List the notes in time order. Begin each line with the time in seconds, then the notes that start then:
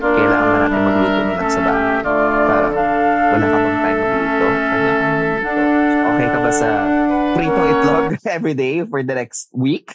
0.00 A#3 D4 F4 D5
0.37 A3
0.68 G3 A#4 E5
1.37 A3 C#4 A4
1.71 G4
2.03 D3 A3 F4 D5
2.72 D4 A4 F5
3.38 A3 E5
4.05 C#4
5.42 D4 F#5
6.07 D3
6.75 D4
7.08 B4
7.42 A#3 C#4 C#5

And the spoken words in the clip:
Kailangan ba natin magluto na lang sa bahay? Parang, wala ka bang time magluto? Pwede ako yung magluto. Okay ka ba sa pritong itlog every day for the next week?